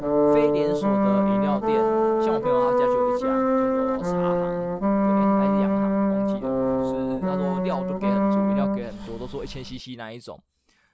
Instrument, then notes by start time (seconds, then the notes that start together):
bassoon
0.00 D3
0.80 G3
1.60 A3
2.41 B3
3.19 C4
4.00 F3
4.80 G3
6.40 C3
7.20 F#3
8.00 G3